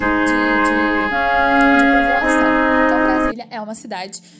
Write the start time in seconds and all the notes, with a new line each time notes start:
0.00 G#3 D#4 G#4 C5
1.10 C#4 F5
2.21 C4 D#4 D#5